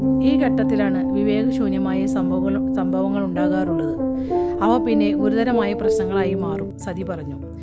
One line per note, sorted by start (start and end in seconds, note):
0.00 3.35 C4
3.35 3.65 D4
3.66 3.96 E4
3.97 4.27 C4
4.30 4.59 F4
4.59 4.89 E4
4.89 5.18 D4
5.18 5.49 C4
5.50 5.81 A#3
5.81 6.09 A3
6.09 6.71 G3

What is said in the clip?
ഈ ഘട്ടത്തിലാണ് വിവേകശൂന്യമായ സംഭവങ്ങൾ സംഭവങ്ങൾ ഉണ്ടാകാറുള്ളത്. അവ പിന്നെ ഗുരുതരമായ പ്രശ്നങ്ങളായി മാറും സതി പറഞ്ഞു.